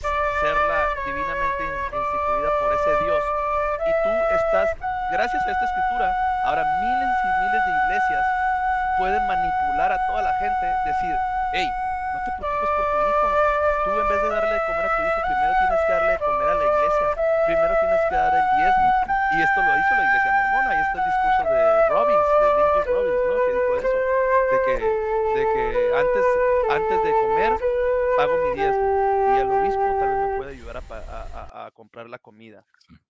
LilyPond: \new Staff \with { instrumentName = "flute" } { \time 4/4 \tempo 4 = 63 d''4 cis''4 d''2 | e''4 fis''2.~ | fis''1~ | fis''4 d''2 e''4 |
fis''8 e''8 d''4 e''4 fis''4 | g''2 fis''8 e''8 d''4 | b'4 c''4 a'4 b'4 | a'4 b'4 g'2 | }